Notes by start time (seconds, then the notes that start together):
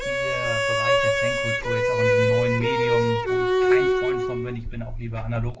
0.00 C#5
1.64 B4
2.61 A#4
3.25 F#4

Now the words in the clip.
dieser Bereich der Fankultur jetzt auch in diesem neuen Medium, wo ich kein Freund von bin, ich bin auch lieber analog